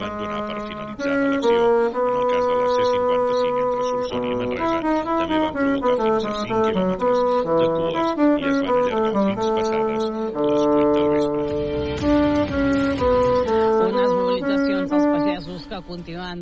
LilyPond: \new Staff \with { instrumentName = "bassoon" } { \time 4/4 \tempo 4 = 125 gis2 cis'4 ais4 | b1~ | b8 b,4 e'8 dis'8 e'8 dis'8 cis'8 | b8 a8 gis8 a8 fis8 b4 e8~ |
e8 e'8 d'8 cis'8 b8 a8 g8 a8~ | a4. d2~ d8~ | d4 d'4 cis'4 b4 | a4 b4 cis'4 d'4 | }